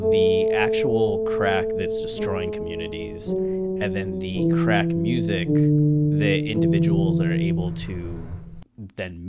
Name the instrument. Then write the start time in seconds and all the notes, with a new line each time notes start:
tuba
0.00 A3
2.17 G#3
3.26 F#3
4.36 E3
5.45 D3
6.54 E3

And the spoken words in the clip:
the actual crack that's destroying communities, and then the crack music that individuals are able to then